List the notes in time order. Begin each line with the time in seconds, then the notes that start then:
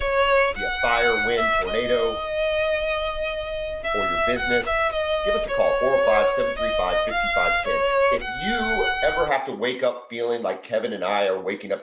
0.00 C#5
0.55 F#5
1.36 E5
1.66 D#5
3.83 E5
4.36 F#5
4.66 E5
4.92 D#5
5.48 C#5
6.56 D#5
7.11 F5
7.64 C#5
8.20 F#5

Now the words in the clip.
be a fire, wind, tornado, or your business, give us a call 405 735 5510. If you ever have to wake up feeling like Kevin and I are waking up